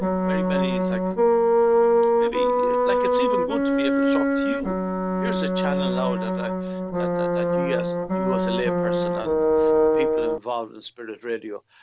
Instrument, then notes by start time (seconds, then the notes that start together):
bassoon
0.00 F#3
1.15 A#3
2.31 B3
3.47 C#4
4.64 F#3
6.91 F3
8.08 F#3
8.64 F3
9.23 D#3